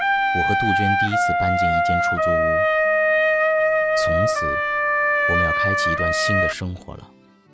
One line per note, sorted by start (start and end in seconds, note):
0.00 1.09 G5
1.11 2.17 F5
2.17 4.35 D#5
4.35 5.97 D5
5.97 6.52 D#5